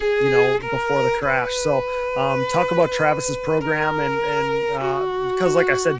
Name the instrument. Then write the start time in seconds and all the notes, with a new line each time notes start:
violin
0.00 G#4
0.61 A#4
1.23 B4
3.60 A#4
4.81 F#4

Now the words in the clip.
you know before the crash. So um, talk about travis's program and and uh, because like i said